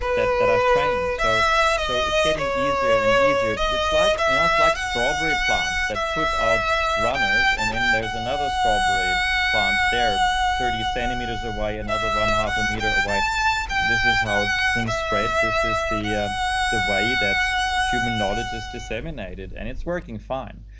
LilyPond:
\new Staff \with { instrumentName = "violin" } { \time 4/4 \tempo 4 = 101 b'2 e''4 dis''4 | cis''2 dis''4 e''4 | fis''2 e''2 | g''8. a''16 g''8 fis''2~ fis''8~ |
fis''1 | e''4 fis''8 g''8 a''4 g''4 | fis''4 e''2 fis''4~ | fis''1 | }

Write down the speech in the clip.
that that I've trained. So so it's getting easier and easier. It's like you know, it's like strawberry plants that put out runners, and then there's another strawberry plant there, 30 centimeters away, another one half a meter away. This is how things spread. This is the uh, the way that human knowledge is disseminated, and it's working fine.